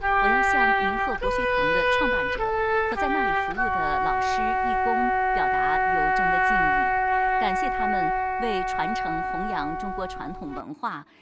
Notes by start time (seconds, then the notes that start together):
0.00 G4
1.21 B4
2.39 A4
2.95 G4
3.56 F#4